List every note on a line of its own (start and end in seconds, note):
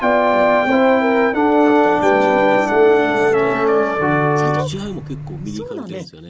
0.00 0.65 B3
0.00 0.67 F4
0.00 0.68 D5
0.00 1.34 G5
0.65 1.32 C4
0.65 1.33 E4
0.65 1.01 C5
1.01 1.34 A#4
1.32 1.99 D4
1.32 3.31 D4
1.32 2.01 A4
1.32 2.00 F#5
2.00 2.67 G3
2.00 2.68 B4
2.00 2.67 G5
2.67 3.99 A3
2.67 4.68 A4
2.67 3.33 F#5
3.31 3.98 C#4
3.31 3.66 E5
3.67 4.67 D5
3.99 4.65 D3
3.99 4.67 F#4